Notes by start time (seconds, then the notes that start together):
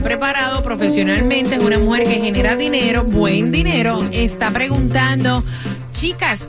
0.00 C#4
0.78 D4
1.17 B3
1.54 G#3
1.94 A#3
2.34 B3
3.11 E3
3.90 F#3
4.69 B2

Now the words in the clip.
preparado profesionalmente, es una mujer que genera dinero, buen dinero, está preguntando, chicas,